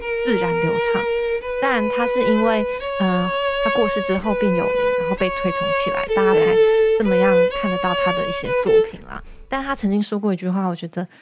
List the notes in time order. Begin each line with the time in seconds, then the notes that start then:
0.00 A#4
1.41 B4
2.80 C#5
4.23 B4
5.18 C#5
6.08 A4
7.05 B4
7.50 C#5
8.45 B4
8.65 A4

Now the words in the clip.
自然流畅。当然，他是因为呃。他过世之后变有名，然后被推崇起来，大家才这么样看得到他的一些作品啦。但他曾经说过一句话，我觉得